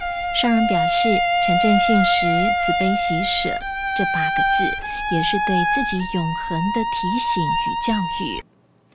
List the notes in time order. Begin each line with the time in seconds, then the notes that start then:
0.00 F5
3.60 G5
4.82 G#5
5.99 A#5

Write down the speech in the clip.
上人表示，纯正性时、慈悲喜舍这八个字，也是对自己永恒的提醒与教育。